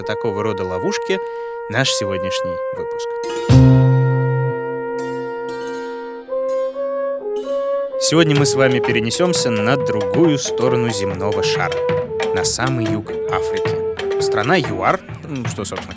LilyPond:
\new Staff \with { instrumentName = "horn" } { \time 4/4 \tempo 4 = 129 ais'1 | c''2 ais'2~ | ais'1~ | ais'4. c''4 cis''4 gis'8 |
cis''4 c''8 gis'2 b'8~ | b'2~ b'8 a'4 b'8 | a'4 b'4 a'4 e'4 | a'2 g'4 fis'8 e'8 | }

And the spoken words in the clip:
о такого рода ловушке наш сегодняшний выпуск. Сегодня мы с вами перенесемся на другую сторону земного шара, на самый юг Африки— Страна ЮАР, что, собственно,